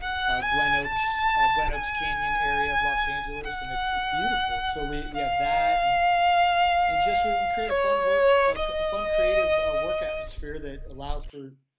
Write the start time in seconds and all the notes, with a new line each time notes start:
0.00 F#5
0.41 G#5
0.83 A5
1.72 G#5
3.43 F#5
5.14 F5
7.69 C#5
8.56 D#5